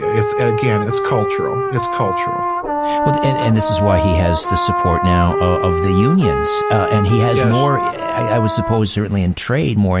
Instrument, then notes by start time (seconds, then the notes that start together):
trombone
0.00 G#4
0.88 G4
1.75 F4
2.65 D4
3.54 D#4
4.42 F4
5.29 G4
6.22 G#4
7.08 G4
7.50 F4
7.95 E4